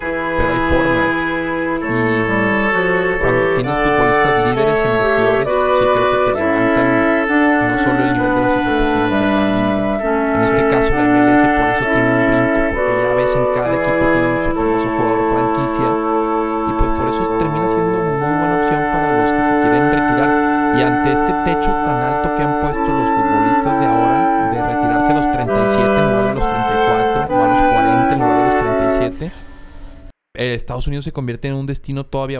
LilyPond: <<
  \new Staff \with { instrumentName = "flute" } { \time 4/4 \tempo 4 = 66 b'2 cis''2 | fis''4 e''4 d''4 e''4 | fis''2 e''2 | fis''4 e''4 d''2 |
cis''1 | fis''1~ | fis''4 a''4 g''4 fis''4 | e''4 fis''4 g''4 fis''8 e''8 | }
  \new Staff \with { instrumentName = "oboe" } { \time 4/4 gis'2 a'2 | d''4 cis''4 b'4 a'4~ | a'4 b'2 a'4~ | a'2. gis'4 |
a'1~ | a'1~ | a'1 | b'4 c''4 b'4 a'4 | }
  \new Staff \with { instrumentName = "clarinet" } { \time 4/4 e'2. fis'8 g'8 | a'4. g'8 fis'4 e'4 | d'2. cis'4 | d'4 e'4 fis'4 e'4~ |
e'1 | d'1~ | d'4 e'8 d'8 e'4 d'4 | g'4 a'4 d'8 e'8 fis'4 | }
  \new Staff \with { instrumentName = "bassoon" } { \time 4/4 e2 a8 g8 f8 e8 | d4 a4 b4 cis'4 | d'8 cis'8 b8 a8 g4 a4 | d'4 cis'4 b4 e4 |
a2. a,4 | d1 | d'4 cis'2 d'4 | g4 a4 b8 cis'8 d'8 cis'8 | }
>>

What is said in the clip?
pero hay formas. Y mm, cuando tienes futbolistas líderes en vestidores, sí creo que te levantan no solo el nivel de los equipos, sino de la liga. En Sí. este caso, la MLS por eso tiene un brinco, porque ya ves en cada equipo tienen su famoso jugador franquicia. Y pues por eso termina siendo muy buena opción para los que se quieren retirar. Y ante este techo tan alto que han puesto los futbolistas de ahora, de retirarse a los 37 en lugar de los 34, o a los 40 en lugar de los 37, eh, Estados Unidos se convierte en un destino todavía.